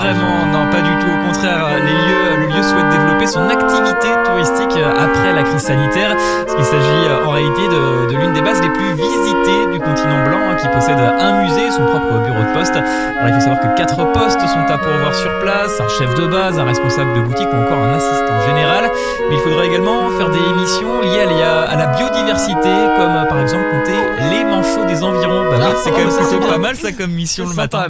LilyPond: <<
  \new Staff \with { instrumentName = "flute" } { \time 4/4 \tempo 4 = 72 ais'2 c''4 ais'4 | c''8. cis''2 c''4 dis''16~ | dis''8. cis''4 c''4 ais'4 dis''16~ | dis''8. f''4 fis''2 f''16~ |
f''8. fis''8 f''8 dis''2 cis''16~ | cis''8. f''2 cis''4~ cis''16~ | cis''4 dis''4 e''4 fis''4 | b'4 e''4 dis''4 cis''4 | }
  \new Staff \with { instrumentName = "oboe" } { \time 4/4 g'2 a'4 g'4 | f'4.~ f'16 g'4 gis'4 c''16~ | c''8. ais'4 a'4 ais'4 gis'16~ | gis'4.~ gis'16 ais'4 gis'4~ gis'16~ |
gis'8. cis''2 c''4 gis'16~ | gis'8. cis''2.~ cis''16 | ais'4 b'8 ais'8 b'4 ais'4 | gis'4. ais'8 b'2 | }
  \new Staff \with { instrumentName = "clarinet" } { \time 4/4 d'2 dis'4 d'4 | c'8. ais8 c'8 cis'4 dis'8 f'8 fis'16~ | fis'8. f'4 dis'4 f'4 dis'16~ | dis'8. cis'2 dis'4 cis'16~ |
cis'16 dis'8 cis'4 ais'4 gis'8 fis'8 f'16~ | f'8. gis'2~ gis'16 fis'4~ | fis'2 b8 cis'8 dis'4~ | dis'4 e'4 fis'4 cis'4 | }
  \new Staff \with { instrumentName = "bassoon" } { \time 4/4 g2 fis4 g4 | a8. ais2 gis4 a16~ | a8. ais4 c'4 cis'4 c'16~ | c'8. b4 ais4 c'4 cis'16~ |
cis'16 c'8 ais8 gis8 fis4 gis4 cis16~ | cis8. cis'4~ cis'16 b4 ais4 | fis4 b4 gis4 dis4 | gis4 cis'4 b4 ais4 | }
>>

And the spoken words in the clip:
vraiment, j'imagine. non, pas du tout. Au contraire, les lieux, le lieu souhaite développer son activité touristique euh, après la crise sanitaire. Parce qu'il s'agit euh, en réalité de, de l'une des bases les plus visitées du continent blanc, hein, qui possède un musée, son propre bureau de poste. Alors il faut savoir que quatre postes sont à pourvoir sur place, un chef de base, un responsable de boutique ou encore un assistant général. Mais il faudra également faire des missions liées à, la- à la biodiversité, comme euh, par exemple compter les manchots des environs. Bah oui, Ah, c'est oh, quand même bah ça, plutôt c'est bien. pas mal ça comme mission C'est le sympa, matin.